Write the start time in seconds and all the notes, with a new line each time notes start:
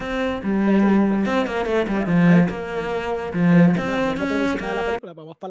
0.00 C4
0.43 G3
1.25 C4
1.46 A#3
1.65 A3
1.87 G3
2.06 F3
2.49 A#3
3.33 F3
3.77 C4
4.16 C#4
4.59 A#3